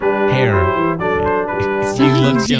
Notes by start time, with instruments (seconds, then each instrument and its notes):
0.00 tuba G3, trombone D4, horn G4, trumpet B4
0.49 tuba F#3, trombone E4, trumpet C5
0.75 tuba E3
0.98 tuba F#3, trombone D4, horn A4, trumpet D5
1.24 trumpet C5
1.46 tuba G3, horn G4, trumpet B4
1.97 tuba C3, trombone E4, trumpet A4
2.21 trumpet B4
2.34 trumpet C5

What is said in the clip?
Hair. It, not he a big looks deal.